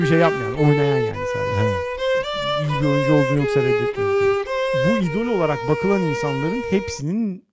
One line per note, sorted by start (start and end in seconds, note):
0.00 0.54 G4
0.57 1.13 A4
1.13 1.97 B4
1.97 2.23 C5
2.23 2.65 D5
2.68 2.81 B4
2.81 3.37 C5
3.38 3.94 G#4
3.95 4.46 G4
4.46 5.02 C5
5.03 6.99 A#4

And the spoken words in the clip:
bir şey yapmayan, oynayan yani sadece. He. iyi bir oyuncu olduğunu yoksa reddetmiyorum tabii ki. Bu idol olarak bakılan insanların hepsinin